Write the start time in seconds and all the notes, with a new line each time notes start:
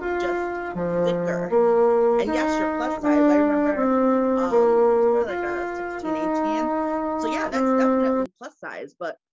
0.00 F4
0.74 F3
1.49 A#3
2.25 D#4
3.01 D4
3.75 C4
4.50 A#3
5.27 F4
6.02 D#4
7.51 C4